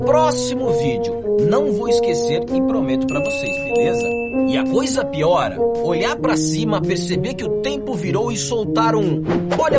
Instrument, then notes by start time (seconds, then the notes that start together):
tuba
0.00 B3
0.64 A#3
1.22 G#3
1.85 A#3
2.49 C4
3.14 C#4
3.69 A#3
4.32 C4
4.93 C#4
5.56 A#3
6.18 D#3
6.80 F3
7.13 F#3
7.43 G#3
8.05 C#3
8.63 D#3
9.27 F3